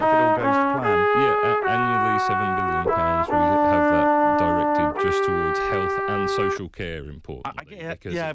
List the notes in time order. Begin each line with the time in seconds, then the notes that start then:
0.00 D#4
0.41 C#4
0.83 G#4
1.63 F#4
2.87 E4
3.30 D4
4.96 G4